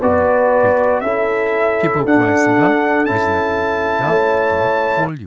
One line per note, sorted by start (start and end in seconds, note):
0.00 1.01 B3
0.00 1.04 F#4
0.00 1.02 B4
0.00 1.00 D5
1.00 2.03 C#4
1.00 2.06 E4
1.00 4.08 A4
1.00 2.02 E5
2.05 3.05 D4
2.05 3.06 D4
2.05 3.05 F#5
3.05 4.06 C#4
3.05 5.09 E4
3.05 5.08 A5
4.06 5.07 A3
4.06 5.09 C#5